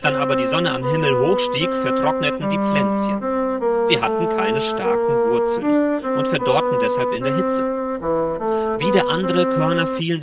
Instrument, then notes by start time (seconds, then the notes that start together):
bassoon
0.02 C4
0.81 B3
1.59 C4
2.40 G3
3.20 C4
3.60 A#3
4.01 A3
4.82 A#3
5.61 D4
6.02 C4
6.38 B3
7.20 C4
8.00 E3
8.39 A3
8.79 B3
9.21 C4